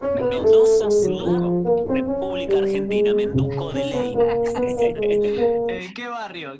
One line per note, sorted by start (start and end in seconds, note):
0.01 0.20 C#4
0.20 0.41 B3
0.42 0.82 A3
0.82 1.02 G#3
1.02 1.22 F#3
1.25 1.65 F3
1.65 1.85 A#3
1.88 2.06 C4
2.06 2.47 C#4
2.47 2.88 G3
2.88 3.30 G#3
3.33 3.73 C#3
3.73 3.92 C#4
3.92 4.13 B3
4.14 4.56 A#3
4.56 4.76 B3
4.76 4.96 A#3
4.96 5.37 G#3
5.37 5.79 A#3